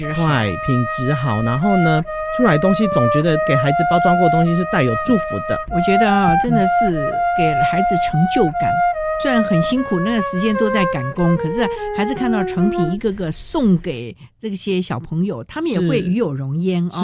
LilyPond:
\new Staff \with { instrumentName = "flute" } { \time 4/4 \tempo 4 = 148 dis''1 | f''4 dis''2 d''4 | dis''4 f''2 dis''4~ | dis''2 f''4 g''4 |
f''4 dis''8 f''2~ f''8 | fis''4 f''4 dis''2 | cis''2 c''4 cis''8 c''8 | ais'4 gis'4 fis'4 f'4 | }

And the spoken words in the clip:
快，品质好，然后呢。出来东西总觉得给孩子包装过的东西是带有祝福的，我觉得啊，真的是给孩子成就感。虽然很辛苦，那个时间都在赶工，可是还是看到成品一个个送给这些小朋友，他们也会与有荣焉啊、哦。